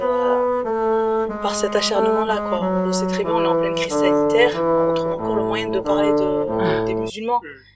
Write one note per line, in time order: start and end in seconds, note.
0.00 0.64 B3
0.64 1.28 A3
1.28 1.92 G#3
1.93 2.25 A3
2.27 2.59 G#3
2.59 3.23 F#3
3.23 3.87 E3
3.89 4.52 D3
4.52 5.16 E3
5.17 5.81 A2
5.83 6.46 D3
6.46 7.10 A2